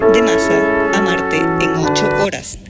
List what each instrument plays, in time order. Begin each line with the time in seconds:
0.00 tuba A3, trombone C#4, horn E4, trumpet A4
0.44 tuba G#3
0.89 tuba F#3, horn F#4
1.34 tuba E3
1.80 tuba D3, trombone D4, trumpet B4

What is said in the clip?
de masa a Marte en ocho horas.